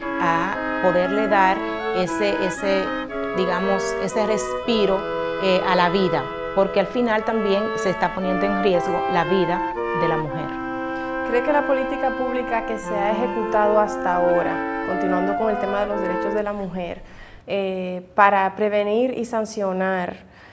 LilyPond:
<<
  \new Staff \with { instrumentName = "flute" } { \time 4/4 \tempo 4 = 117 cis''4 dis''4 e''4. fis''8 | gis''2 e''2 | dis''4 e''2.~ | e''1 |
f''4 g''4 a''4 ais''4 | g''1~ | g''4 a''2 g''4~ | g''4 f''4. e''16 d''16 c''4 | }
  \new Staff \with { instrumentName = "oboe" } { \time 4/4 gis'2. cis''4 | b'4 dis''4 cis''2 | b'1~ | b'2 cis''2 |
d''4 c''2 d''4 | c''1~ | c''2.~ c''8. ais'16 | a'2 b'4 a'4 | }
  \new Staff \with { instrumentName = "clarinet" } { \time 4/4 e'4 dis'4 cis'8 e'4 a'8 | e'4 dis'4 gis'4 g'4 | fis'4 gis'2.~ | gis'2 a'2~ |
a'4 g'4 f'8 e'8 f'4 | e'1~ | e'4 f'2~ f'8 e'8~ | e'4~ e'16 d'8. b4 e'4 | }
  \new Staff \with { instrumentName = "bassoon" } { \time 4/4 cis'4 c'4 cis'4 a4 | e'8 dis'8 cis'8 c'8 cis'8 b8 ais4 | b4 e2.~ | e2 a2 |
d'4 e'4 f'4 ais4 | c'1~ | c'4 f8 g8 a8 ais8 c'4 | cis'4 d'4 gis4 a4 | }
>>